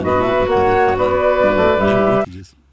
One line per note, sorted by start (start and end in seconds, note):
0.00 0.47 B3
0.00 1.77 F#4
0.00 0.50 B4
0.00 0.21 D#5
0.21 0.45 E5
0.47 0.94 A#3
0.47 0.97 C#5
0.47 0.96 F#5
0.96 1.55 B3
0.96 2.25 B4
0.96 1.80 D5
1.56 1.77 A3
1.77 2.24 G3
1.77 2.25 G4
1.77 2.25 E5